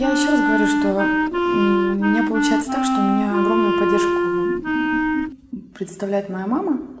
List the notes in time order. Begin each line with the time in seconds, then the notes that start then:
0.01 D4
0.96 D#4
1.30 F4
1.98 D#4
2.30 D4
2.64 C4
3.29 F4
4.61 D#4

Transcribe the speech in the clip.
я еще раз говорю, что у меня получается так, что у меня огромную поддержку представляет моя мама,